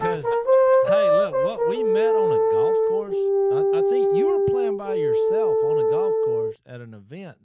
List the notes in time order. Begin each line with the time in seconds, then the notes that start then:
0.00 A4
0.23 A#4
0.45 C5
0.85 D5
1.31 C5
1.57 A#4
1.74 A4
3.08 G4
4.84 A4